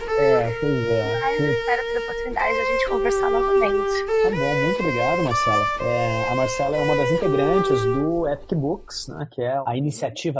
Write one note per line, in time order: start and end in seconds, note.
0.00 0.07 A#4
0.07 0.44 A4
0.44 2.38 A#4
2.40 2.87 C5
2.87 4.08 G4
4.08 4.32 A4
4.32 4.79 B4
4.79 5.28 C5
5.30 5.78 D5
5.79 6.73 C5
6.73 7.21 B4
7.21 8.18 G4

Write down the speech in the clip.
É, pois é. Mas espero ter a oportunidade de a gente conversar novamente. Tá bom, muito obrigado, Marcela. É, a Marcela é uma das integrantes do Epic Books, né, que é a iniciativa